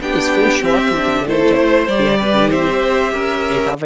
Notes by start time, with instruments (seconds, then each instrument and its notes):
0.00 cello B3, viola D4, violin G4 G5
0.61 cello C4, viola C4, violin E5
0.95 viola D4
1.26 cello A3, viola E4, violin A4 C5
1.55 violin C5
1.87 cello G3, viola G4, violin D5
2.19 violin B4
2.49 cello C4, violin C5 E5
3.12 cello C#4, violin A#4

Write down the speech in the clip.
Esse foi um choque muito grande, a perda dele. Ele estava